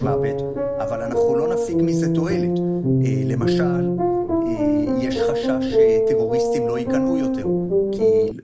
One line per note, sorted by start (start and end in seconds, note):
0.01 0.55 C#3
0.55 1.12 C#4
1.13 1.70 A#3
1.70 2.28 E3
2.29 2.83 F3
2.83 3.40 C3
3.41 3.97 F3
3.97 4.26 F4
4.28 4.57 E4
4.57 4.85 D4
4.86 5.14 C4
5.15 5.42 A#3
5.42 5.71 C4
5.71 6.28 A3
6.28 6.85 A#3
6.86 7.43 C4
7.43 7.69 F3
7.69 7.98 G3
7.98 8.27 A3